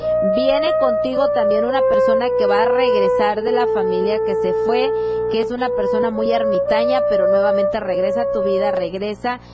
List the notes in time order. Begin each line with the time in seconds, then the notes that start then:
0.00 D#5
1.12 D5
1.67 C5
2.21 B4
3.33 A4
5.56 B4
6.12 C#5
6.66 D5
7.79 C#5